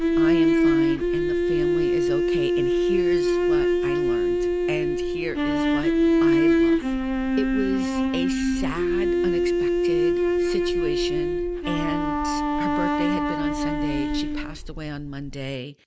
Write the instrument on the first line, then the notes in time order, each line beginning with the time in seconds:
viola
0.00 E4
0.99 F4
5.34 D4
5.83 E4
6.81 C4
8.75 F4
11.62 D4